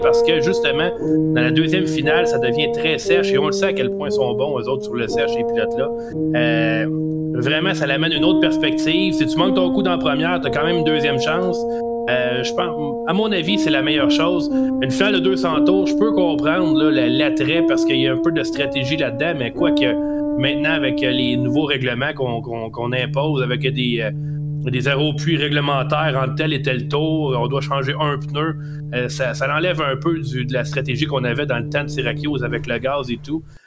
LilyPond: \new Staff \with { instrumentName = "tuba" } { \time 4/4 \tempo 4 = 59 ais4 dis4 ais4 g4 | gis4 ais4 dis2 | dis'4~ dis'16 c'4 ais4.~ ais16~ | ais4~ ais16 dis'8 d'8 c'4 d'8.~ |
d'16 dis'4 e'4 cis'4 d'8.~ | d'4~ d'16 d2~ d8.~ | d1~ | d1 | }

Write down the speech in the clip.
parce que, justement, dans la deuxième finale, ça devient très sèche et on le sait à quel point ils sont bons, eux autres, sur le sèche, ces pilotes-là. Euh, vraiment, ça l'amène une autre perspective. Si tu manques ton coup dans la première, tu as quand même une deuxième chance. Euh, je pense, à mon avis, c'est la meilleure chose. Une finale de 200 tours, je peux comprendre l'attrait parce qu'il y a un peu de stratégie là-dedans, mais quoi que maintenant, avec les nouveaux règlements qu'on impose, avec des, euh, des zéros puits réglementaires en tel et tel tour, on doit changer un pneu. Euh, ça, enlève un peu de la stratégie qu'on avait dans le temps de Syracuse avec le gaz et tout.